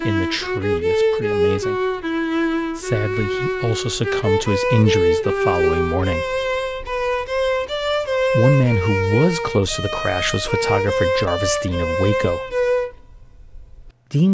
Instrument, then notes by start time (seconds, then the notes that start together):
violin
0.00 E4
0.40 F#4
0.61 G#4
0.81 A4
1.21 G#4
1.62 F#4
2.02 E4
2.81 F#4
4.03 G4
4.23 A4
4.44 B4
4.84 A4
5.23 G4
6.02 C5
6.85 B4
7.26 C5
7.68 D5
8.05 C5
8.64 A#4
9.67 D#5
10.46 A#4
10.86 C5
11.27 D5
11.71 C5
12.50 B4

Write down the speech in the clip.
in the tree. That's pretty amazing. Sadly, he also succumbed to his injuries the following morning. One man who was close to the crash was photographer Jarvis Dean of Waco. Dean